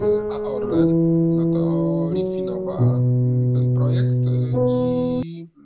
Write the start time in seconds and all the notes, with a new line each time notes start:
0.00 G#3
0.71 E3
2.10 F#3
2.78 B2
4.53 B3